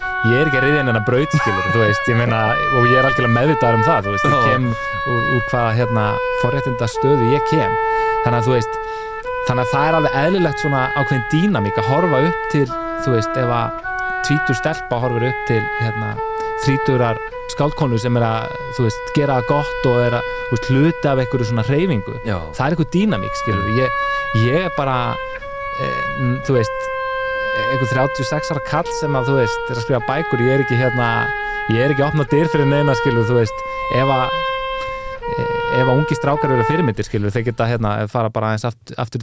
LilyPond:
\new Staff \with { instrumentName = "oboe" } { \time 4/4 \tempo 4 = 52 fis'4 cis''4 d''4 a'8 d''8 | cis''4 b'4 a'2 | b'4 gis'4 a'4 e'4 | fis'4 gis'4 a'4 b'4~ |
b'1 | cis''4. c''8 cis''4 c''4~ | c''4 ais'4 gis'2 | ais'4 c''4. ais'4 a'8 | }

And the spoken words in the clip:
ég er ekki að reyðja hennar braut, skilur, þú veist, ég meina, og ég er algjörlega meðvitað um það, þú veist, ég kem úr, úr hvaða, hérna, forréttinda stöðu ég kem. Þannig að, þú veist, þannig að það er alveg eðlilegt svona ákveðin dýnamík að horfa upp til, þú veist, ef að tvítur stelpa horfur upp til, hérna, þríturar skáldkonu sem er að, þú veist, gera gott og er að, þú veist, hluti af einhverju svona hreyfingu. Já. Það er eitthvað dýnamík, skilur. Mm. Ég, ég er bara þú veist einhver 36 ára kall sem að þú veist er að skrifa bækur, ég er ekki hérna ég er ekki að opna dyr fyrir neina skilur, þú veist ef að ef að ungi strákar eru fyrirmyndir skilur þeir geta hérna fara bara eins aftur, aftur